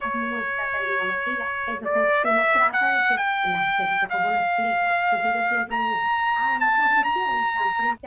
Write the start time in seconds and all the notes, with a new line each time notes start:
0.00 C#5
1.84 D5
2.24 E5
2.73 F#5
3.17 G5
4.09 F5
5.70 A#5
6.60 A5
7.04 A#5